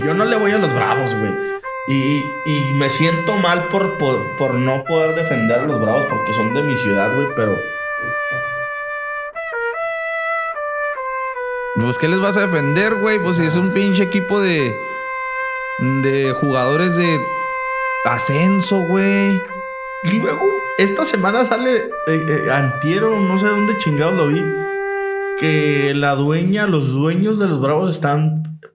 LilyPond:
\new Staff \with { instrumentName = "trumpet" } { \time 4/4 \tempo 4 = 74 g'2 c''2~ | c''2 e''4 d''8 c''8 | b'4 d''2~ d''8 e''16 ais'16 | e''4 d''8 c''8 b'2~ |
b'2 c''2 | d''4 c''2 b'4 | c''2. d''4~ | d''8 c''4 b'8 g'2 | }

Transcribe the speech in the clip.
Yo no le voy a los bravos, güey. Y, y me siento mal por, por, por no poder defender a los bravos porque son de mi ciudad, güey, pero. Pues, ¿qué les vas a defender, güey? Pues si es un pinche equipo de. de jugadores de ascenso, güey. Y luego, esta semana sale eh, eh, Antiero, no sé dónde chingados lo vi, que la dueña, los dueños de los bravos están.